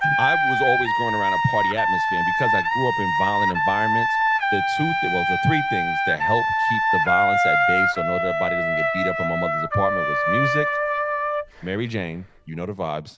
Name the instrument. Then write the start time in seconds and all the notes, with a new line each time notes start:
trumpet
0.00 G5
0.85 A#5
1.76 A5
2.64 A#5
3.54 A5
4.40 G5
6.19 A5
7.06 F5
7.95 E5
9.70 D5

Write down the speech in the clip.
I was always growing around a party atmosphere. And because I grew up in violent environments, the two th- well, the three things that help keep the violence at bay so nobody doesn't get beat up in my mother's apartment was music, Mary Jane, you know the vibes.